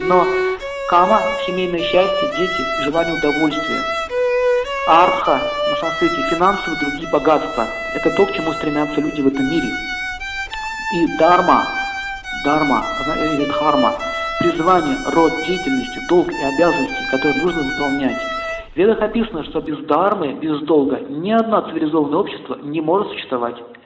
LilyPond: \new Staff \with { instrumentName = "violin" } { \time 4/4 \tempo 4 = 103 fis'4 cis''2 d''4 | e''4 fis''4 e''4 b'4 | cis''4 d''4 e''4 fis''4 | e''1 |
fis''4. g''8 a''4 g''4~ | g''4 fis''4 e''4 d''4 | e''4 fis''2. | a''4 g''4 fis''4 e''4 | }